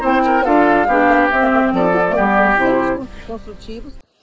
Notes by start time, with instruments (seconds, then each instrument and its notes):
0.00 bassoon C4, clarinet E4, oboe C5, flute G5
0.24 oboe A#4
0.43 bassoon D4, clarinet F4, oboe A4, flute F5
0.87 bassoon B3, clarinet D4, oboe G4
1.30 bassoon C4, clarinet C4, flute E5
1.72 bassoon F3, oboe A4, flute D5
1.91 clarinet B3
2.08 clarinet A3
2.15 bassoon G3, clarinet B3, oboe G4
2.56 bassoon C3, clarinet E4, flute C5